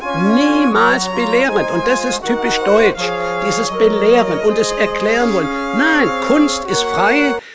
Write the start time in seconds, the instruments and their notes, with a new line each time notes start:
0.00 bassoon C#4, trombone F4, saxophone C#5, violin G#5
0.71 bassoon F#3, trombone F#4, violin A#5
1.11 trombone F4
1.44 bassoon G#3, trombone D#4, saxophone C5, violin G#5
1.82 trombone F4
2.21 bassoon D#3, trombone F#4, saxophone A#4, violin F#5
2.59 saxophone C5
2.94 bassoon F3, trombone G#4, saxophone C#5, violin F5
3.68 bassoon F#3, trombone A#4, violin D#5
4.44 bassoon G#3, trombone G#4, saxophone C5
5.16 bassoon C#4, saxophone C#5, violin F5
5.93 bassoon C4
6.64 bassoon A#3, trombone F#4, violin F#5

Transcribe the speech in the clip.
Niemals belehrend. Und das ist typisch deutsch. Dieses Belehren und das Erklären wollen. Nein, Kunst ist frei